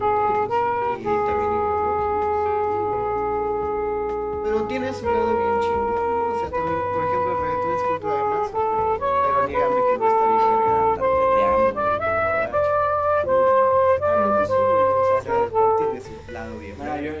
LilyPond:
\new Staff \with { instrumentName = "saxophone" } { \time 4/4 \tempo 4 = 120 gis'4 ais'4 gis'2~ | gis'1~ | gis'2 ais'2~ | ais'4 b'2. |
gis'4 a'4 cis''4 b'4 | a'2 c''4. d''8 | e''4 d''4. c''4. | d''4 c''4. ais'8 a'4 | }